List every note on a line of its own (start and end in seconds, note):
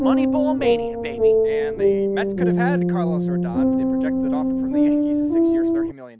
0.00 0.59 C4
0.61 1.17 A#3
1.17 1.76 A3
1.78 2.36 G3
2.36 3.53 F3
3.54 4.71 C4
4.71 5.29 D4
5.30 5.89 E4